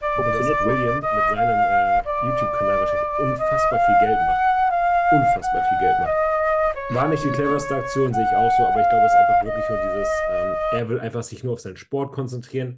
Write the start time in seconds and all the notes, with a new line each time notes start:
0.01 D5
1.01 D#5
1.35 F5
2.04 D5
3.38 D#5
3.71 F5
4.04 F#5
4.70 F5
5.41 F#5
6.05 D#5
6.74 C#5
8.11 F#5
8.75 F5
9.44 D#5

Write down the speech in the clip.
und dass so. William mit seinem äh, YouTube-Kanal wahrscheinlich unfassbar viel Geld macht. Unfassbar Ja. viel Geld macht. War nicht die cleverste Aktion, sehe ich auch so, aber ich glaube, es ist einfach wirklich nur dieses, ähm, er will einfach sich nur auf seinen Sport konzentrieren.